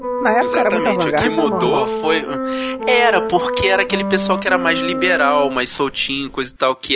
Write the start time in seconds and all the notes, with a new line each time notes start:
0.00 B3
1.15 A3
2.24 C4
2.78 A3
3.31 B3
3.88 G3
4.45 C4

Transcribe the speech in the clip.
Na época era muito Exatamente. O que mudou normal. foi. Era, porque era aquele pessoal que era mais liberal, mais soltinho, coisa e tal, que